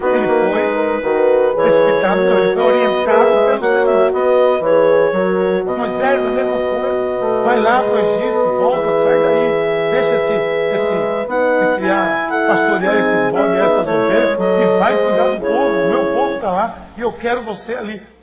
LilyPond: <<
  \new Staff \with { instrumentName = "clarinet" } { \time 4/4 \tempo 4 = 117 b'2. cis''4~ | cis''4 dis''4 e''4 fis''8 e''8 | dis''4 cis''2 dis''4~ | dis''1~ |
dis''4 e''2.~ | e''2 fis''4 gis''4 | fis''4 gis''4 e''4 cis''4 | dis''2 cis''2 | }
  \new Staff \with { instrumentName = "horn" } { \time 4/4 fis'4 gis'8 ais'8 b'2 | ais'4 b'2 cis''4 | b'2 ais'4 b'4~ | b'1~ |
b'1~ | b'1 | a'4 gis'2 cis''4~ | cis''4 c''4 gis'2 | }
  \new Staff \with { instrumentName = "horn" } { \time 4/4 dis'2 fis'4 gis'4 | fis'2 gis'4 fis'4~ | fis'4 gis'4 fis'2~ | fis'2. gis'4 |
a'8 fis'8 gis'2.~ | gis'2 dis'4 e'4~ | e'4 dis'4 cis'8 dis'8 e'4 | a'4 gis'8 fis'8 e'2 | }
  \new Staff \with { instrumentName = "bassoon" } { \time 4/4 b8 ais8 gis4 dis4 e4 | fis4 b4 ais8 gis8 ais4 | b4 e4 fis4 b,4~ | b,2 a4 gis4 |
b4 e2.~ | e4 gis4 b4 e'4~ | e'4 c'4 cis'8 b8 a8 gis8 | fis4 gis4 cis2 | }
>>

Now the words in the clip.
Ele foi precipitado, não, ele foi orientado pelo Senhor. Moisés, a mesma coisa, vai lá para o Egito, volta, sai daí, deixa esse, esse de criar, pastorear esses bodes, essas ovelhas, e vai cuidar do povo. O meu povo está lá e eu quero você ali.